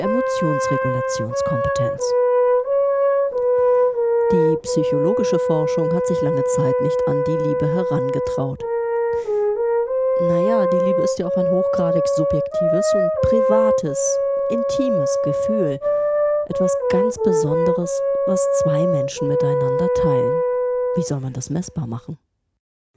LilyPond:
\new Staff \with { instrumentName = "horn" } { \time 4/4 \tempo 4 = 91 c''2 cis''4 b'4 | cis''4 b'4 ais'4 b'4~ | b'1~ | b'4 ais'4 gis'8 ais'8 c''4~ |
c''4 cis''2 dis''4 | c''4 cis''2. | d''4 cis''8 b'8 a'8 b'8 cis''4~ | cis''4 b'2. | }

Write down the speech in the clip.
Emotionsregulationskompetenz. Die psychologische Forschung hat sich lange Zeit nicht an die Liebe herangetraut. Naja, die Liebe ist ja auch ein hochgradig subjektives und privates, intimes Gefühl, etwas ganz Besonderes, was zwei Menschen miteinander teilen. Wie soll man das messbar machen?